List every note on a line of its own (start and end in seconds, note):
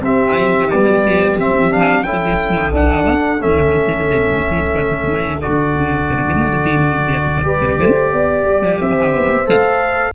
0.00 0.67 C4
0.00 0.70 C4
0.00 2.05 G4
0.00 0.70 E5
0.70 1.39 G3
0.70 1.38 B3
0.70 1.37 D5
1.38 2.04 C4
1.38 1.70 C4
1.38 1.72 E5
1.70 2.04 D4
1.70 2.03 F5
2.03 2.71 C#4
2.03 2.72 E4
2.03 7.44 A4
2.03 2.70 G5
2.72 3.38 D4
2.72 3.41 F#5
3.38 5.40 A3
3.38 5.41 C#4
3.38 5.41 E5
5.41 7.44 D3
5.41 7.42 F#4
5.41 8.78 D5
7.42 7.78 G3
7.42 9.45 G4
7.42 7.78 B4
7.78 8.12 A3
7.78 8.11 C5
8.11 8.44 B3
8.11 8.79 D5
8.44 8.77 G3
8.80 9.14 C4
8.80 10.11 C5
8.80 9.48 E5
9.14 9.46 B3
9.45 10.11 A3
9.45 10.11 A4
9.45 10.11 F5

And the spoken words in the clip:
අයින් කරන්න විසේ විශාල උපදේශ මාලාවක් උන්වහන්සේට දෙනවා තීට පස තමයි ඒ කරගෙන අර තීන මිද්‍යයට පත් කරගෙන භාවනා කර.